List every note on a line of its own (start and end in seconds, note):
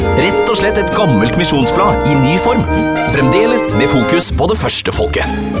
0.00 0.26 A#3
0.00 0.53 D4
0.00 3.16 A#4
0.00 0.54 F5
0.30 0.53 G#3
0.53 0.80 G3
0.53 1.59 D#4
0.53 1.62 G5
0.83 1.05 F3
1.05 1.57 D#3
1.58 2.64 A#3
1.58 2.65 D4
1.58 2.66 F5
2.65 3.18 D#3
2.65 3.16 D#4
2.65 3.19 G5
3.16 3.71 D#4
3.16 3.43 F4
3.16 3.68 A4
3.16 3.71 C5
3.46 3.70 G4
3.70 3.96 D4
3.70 4.23 G#4
3.70 3.97 B4
3.70 4.23 F5
3.96 4.22 C4
3.96 4.23 C5